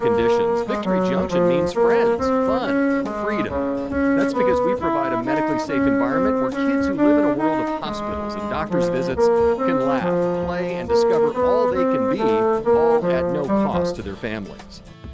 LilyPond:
\new Staff \with { instrumentName = "bassoon" } { \time 4/4 \tempo 4 = 138 ais4. gis8 fis4 f4 | ais4 c'4 cis'4 gis4 | cis4 cis'4 b4 e'4 | dis'4 cis'4 c'4 cis'4 |
d'4 dis'4 gis2 | f4 ais4 c'4 f4~ | f4 ais4 b4 c'4 | a4 ais4 f4 g8 f8 | }